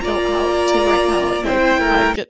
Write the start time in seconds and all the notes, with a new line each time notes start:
0.00 A#3 F4 D5 A#5
1.42 C4 E4 C5 G5
1.78 A3 A#4